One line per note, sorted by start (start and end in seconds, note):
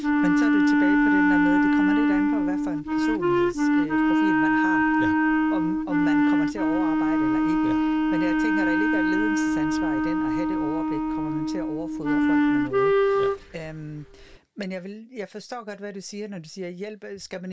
0.00 2.83 D4
2.84 3.17 D#4
3.18 3.52 F4
3.54 3.86 D4
3.86 5.86 D#4
5.86 6.52 D4
6.53 12.02 D#4
12.02 12.68 D4
12.70 13.36 G4